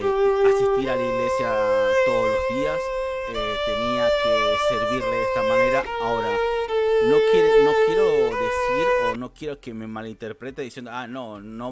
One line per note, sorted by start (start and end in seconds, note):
0.00 0.83 G4
0.84 3.33 C5
3.33 5.00 D5
5.00 5.83 C5
5.85 6.67 A#4
6.67 8.31 A4
8.31 9.14 B4